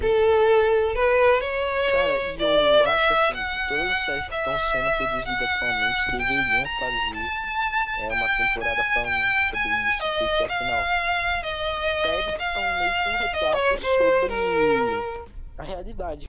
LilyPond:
\new Staff \with { instrumentName = "violin" } { \time 4/4 \tempo 4 = 126 a'2 b'4 cis''4~ | cis''4 d''4 e''4 fis''4~ | fis''4 e''2 fis''4~ | fis''4 g''4 ais''4 a''4~ |
a''4 g''4 gis''4 g''4 | gis''4 dis''4 f''2 | dis''2 f''2 | dis''8 cis''8 c''4 ais'2 | }